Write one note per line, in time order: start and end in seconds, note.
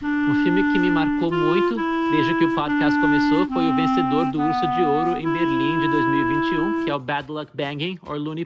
0.01 1.28 D4
1.28 1.72 F4
1.74 2.61 E4
2.65 3.47 D4
3.47 4.34 C4
4.35 5.21 B3
5.21 6.94 E4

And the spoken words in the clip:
Um filme que me marcou muito desde que o podcast começou foi o vencedor do Urso de Ouro em Berlim de 2021, que é o Bad Luck Banging or Looney